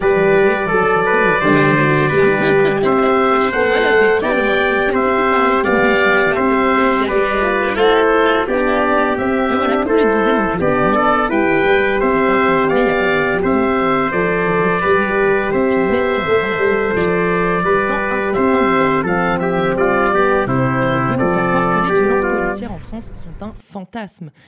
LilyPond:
<<
  \new Staff \with { instrumentName = "oboe" } { \time 4/4 \tempo 4 = 85 d''1 | e''4 fis''4 g''4 e''4 | f''4 e''4 d''4 c''4 | d''4 e''4 c''4 d''4 |
g''4 e''4 f''4 e''4 | d''2 e''2 | d''2 e''4 f''8 e''8 | d''4 c''4 d''2 | }
  \new Staff \with { instrumentName = "trumpet" } { \time 4/4 b'4 a'8 b'8 c''4 b'4 | c''2 d''4 c''4 | d''4 c''4 b'4 a'4 | g'2 a'4 g'8 a'8 |
b'4 c''4 d''4 c''4~ | c''4 b'4 c''2~ | c''4 b'4 c''4 a'8 g'8 | f'8 g'8 e'4 a'4 g'8 f'8 | }
  \new Staff \with { instrumentName = "horn" } { \time 4/4 g'4 a'4 g'8 fis'8 g'4~ | g'4 a'4 g'2~ | g'2~ g'8 f'8 e'4 | d'4 c'8 d'8 e'4 d'4 |
g'1 | a'4 g'2 a'4~ | a'4 g'2 c'4~ | c'8 b8 c'2 b4 | }
  \new Staff \with { instrumentName = "tuba" } { \time 4/4 g4 fis4 d4 g4 | c'4 b8 a8 b4 c'4 | b4 c'4 g4 a4 | b4 c'4 a4 b4 |
e'8 g8 c'4 b4 c'4 | f4 g4 c'8 b8 a8 g8 | f4 g4 c'4 f4 | g4 c4 f4 g4 | }
>>